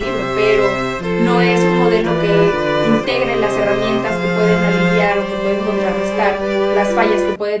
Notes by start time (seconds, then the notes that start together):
0.00 C3 G4 C5 E5
0.98 F3 F4 A4 C5
2.04 E3 B4 D5
2.52 D3
3.02 C3 G4 C5 D#5
4.05 F3 G#4 F5
5.09 G3 G4 D5
6.11 G#4
6.35 G4 B4
6.88 F4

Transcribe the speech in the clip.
libro, pero no es un modelo que integre las herramientas que pueden aliviar o que pueden contrarrestar las fallas que puede